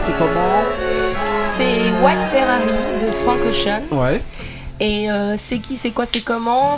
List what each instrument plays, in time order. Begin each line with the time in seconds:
0.00 cello C#4, viola G#4, violin C#5 E5
0.37 cello B3
0.74 cello A3, viola F#4, violin F#5
1.13 cello G#3, viola G#4, violin E5
1.51 cello F#3, viola A4, violin D#5
1.90 viola F#4, violin C5
2.11 violin A#4
2.25 cello G#3, viola D#4, violin C5
2.68 viola G#4
2.86 viola F#4
3.03 cello C#3, viola F4, violin G#4 C#5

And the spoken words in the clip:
C'est comment? C'est White Ferrari de Frank Ocean. Ouais. Et euh, c'est qui, c'est quoi, c'est comment?